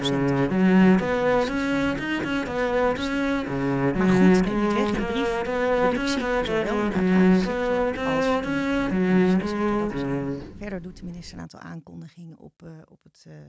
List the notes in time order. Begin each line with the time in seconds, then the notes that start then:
0.00 C#3
0.49 F#3
0.99 B3
1.47 C#4
1.98 D#4
2.23 C#4
2.46 B3
2.96 C#4
3.47 C#3
3.94 F#3
4.44 G#3
4.98 A#3
5.45 B3
5.95 C#4
6.20 B3
6.46 A3
6.66 G#3
6.94 F#3
7.44 B3
7.96 C4
8.43 C#4
8.90 F#3
9.42 G#3
9.90 C#3